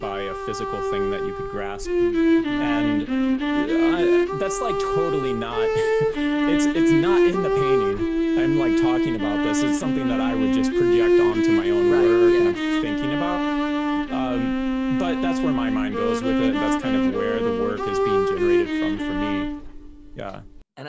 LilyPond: \new Staff \with { instrumentName = "viola" } { \time 4/4 \tempo 4 = 98 g'2. f'8 e'8 | d'4 c'8 d'8 e'8 f'8 g'4~ | g'4 a'4 d'4 e'8 f'8 | g'4 e'2 d'4 |
c'4. f'4 e'8 f'4~ | f'8 dis'8 d'2 c'4~ | c'2 ais8 c'8 d'8 c'8 | ais4 g'4 f'8 dis'8 d'4 | }